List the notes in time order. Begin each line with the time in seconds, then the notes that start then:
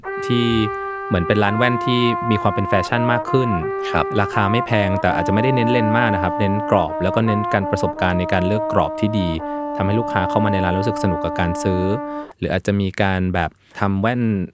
0.04 G4
1.45 F4
2.91 D#4
3.26 F4
3.61 G4
4.32 F4
4.68 D#4
5.07 D4
6.87 D#4
7.25 F4
7.59 D4
7.95 D#4
9.38 D4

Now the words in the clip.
ที่เหมือนเป็นร้านแว่นที่มีความเป็นแฟชั่นมากขึ้นครับราคาไม่แพงแต่อาจจะไม่ได้เน้นเลนส์มากนะครับ เน้นกรอบ แล้วก็เน้นการประสบการณ์ในการเลือกกรอบที่ดีทำให้ลูกค้าเข้ามาในร้านรู้สึกสนุกกับการซื้อหรืออาจจะมีการแบบทำแว่น